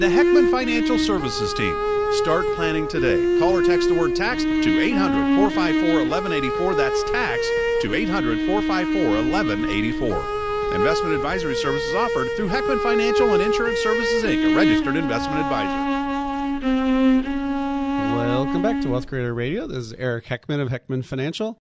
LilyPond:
\new Staff \with { instrumentName = "viola" } { \time 4/4 \tempo 4 = 101 f'4 dis'4 gis'2~ | gis'4 f'2~ f'16 dis'8.~ | dis'16 cis'4 dis'4 gis'4.~ gis'16~ | gis'16 ais'4 dis'2~ dis'8.~ |
dis'4 gis'2 ais'4~ | ais'4 gis'2 ais'4 | dis'4 cis'2. | c'4 cis'2. | }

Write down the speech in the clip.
the Heckman Financial Services team. Start planning today. Call or text the word tax to 800 454 1184. That's tax to 800 454 1184. Investment advisory services offered through Heckman Financial and Insurance Services Inc., a registered investment advisor. Welcome back to Wealth Creator Radio. This is Eric Heckman of Heckman Financial.